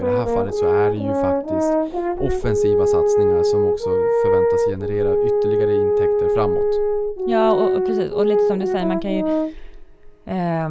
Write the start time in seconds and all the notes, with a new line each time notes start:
0.00 B3
0.23 A#3
0.48 G#4
0.97 C#4
1.43 D#4
1.92 F4
2.17 F#4
2.42 G#4
3.79 A#4
4.79 G#4
7.16 F#4
8.10 G#4
8.59 F#4
8.80 E4
9.05 D#4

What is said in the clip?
i det här fallet så är det ju faktiskt offensiva satsningar som också förväntas generera ytterligare intäkter framåt. Ja, och, och, precis. Och lite som du säger, man kan ju... Eh,